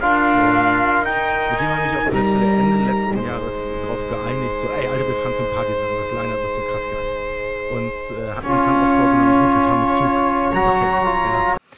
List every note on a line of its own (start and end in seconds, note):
0.00 1.01 D4
0.00 1.06 F4
0.00 3.15 A#4
0.00 1.05 F5
1.01 2.07 D#4
1.01 8.43 D#4
1.01 1.57 G5
1.57 2.10 G#5
2.11 3.14 G3
2.11 3.14 A#5
3.14 8.41 G#3
3.14 8.41 C5
3.14 10.51 G#5
8.41 10.52 C#4
8.41 10.54 F4
8.41 11.57 C#5
10.52 11.57 F#3
10.52 11.04 F#4
10.52 11.57 A#5
11.04 11.57 F4